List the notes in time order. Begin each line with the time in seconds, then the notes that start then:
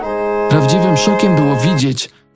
0.00 G#3 D#4 C5 G#5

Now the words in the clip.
Prawdziwym szokiem było widzieć,